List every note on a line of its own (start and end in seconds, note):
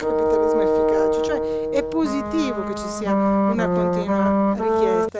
0.00 2.02 D#3
2.03 3.04 G#3
3.04 3.55 G3
3.55 4.05 F3
4.05 4.56 G3
4.57 5.08 A3